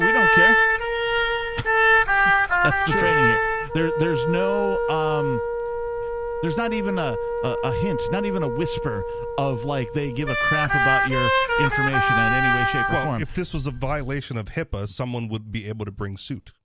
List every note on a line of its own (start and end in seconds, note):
0.00 0.79 A4
0.79 1.61 A#4
1.64 2.05 A4
2.06 2.47 G4
2.49 2.69 F4
2.69 2.89 G4
2.89 3.69 A4
3.69 10.26 A#4
10.26 10.67 D5
10.68 11.09 G4
11.09 11.48 C5
11.48 11.69 A#4
11.70 11.90 G#4
11.92 13.15 G4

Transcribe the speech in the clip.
We don't care." that's the Sure. training here. There, there's no. Um, there's not even a, a, a hint, not even a whisper of like they give a crap about your information in any way, shape, or Well, form. if this was a violation of HIPAA, someone would be able to bring suit.